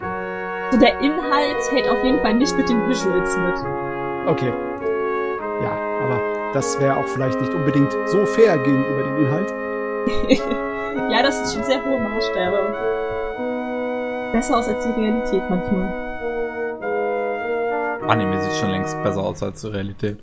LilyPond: <<
  \new Staff \with { instrumentName = "trumpet" } { \time 4/4 \tempo 4 = 100 cis''2 dis''2 | cis''8 b'8 ais'4 gis'2 | cis''4 c''2 cis''4 | dis''1~ |
dis''4~ dis''16 e''4 fis''4 e''8.~ | e''4~ e''16 fis''2~ fis''8.~ | fis''1 | f''2 dis''2 | }
  \new Staff \with { instrumentName = "horn" } { \time 4/4 ais'2 b'4. ais'8 | gis'4 fis'4 f'2 | fis'4 gis'2~ gis'8 g'8 | gis'1~ |
gis'1~ | gis'16 cis''2 b'4.~ b'16~ | b'2. ais'4 | b'4 ais'2. | }
  \new Staff \with { instrumentName = "trombone" } { \time 4/4 fis'2. b4 | cis'1~ | cis'4 dis'2 cis'4 | c'1~ |
c'4~ c'16 cis'4 dis'4 e'8.~ | e'2~ e'16 dis'4.~ dis'16~ | dis'1~ | dis'4. d'8 fis'2 | }
  \new Staff \with { instrumentName = "tuba" } { \time 4/4 fis2 b8 ais8 gis8 fis8 | f4 fis4 cis4 cis'8 b8 | a4 gis2 ais4 | c'4 gis2.~ |
gis4~ gis16 cis'4 c'4 cis'8 b16~ | b16 a8 gis8 a4 b4.~ b16~ | b2. ais4 | gis4 ais4 dis2 | }
>>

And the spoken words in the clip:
so der Inhalt hält auf jeden Fall nicht mit den Visuals mit. Okay, ja, aber das wäre auch vielleicht nicht unbedingt so fair gegenüber dem Inhalt. ja, das ist schon sehr hohe Maßstäbe. Besser aus als die Realität manchmal. Anime sieht schon längst besser aus als die Realität.